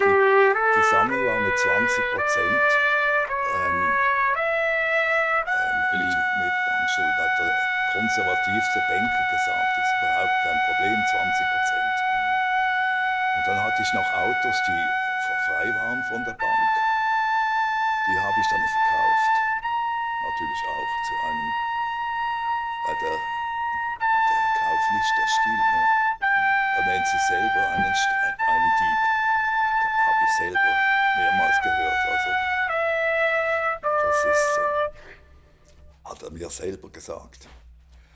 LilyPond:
\new Staff \with { instrumentName = "trumpet" } { \time 4/4 \tempo 4 = 55 g'8 a'8 b'4 d''4 cis''4 | e''4 fis''2.~ | fis''1~ | fis''2. a''4~ |
a''2 ais''2~ | ais''2 a''2 | g''2 a''2 | g''4 fis''4 e''4 d''4 | }